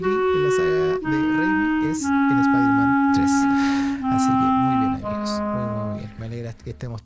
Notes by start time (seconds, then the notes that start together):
0.00 F#4
1.00 D#4
2.00 C#4
3.99 C4
4.99 G#3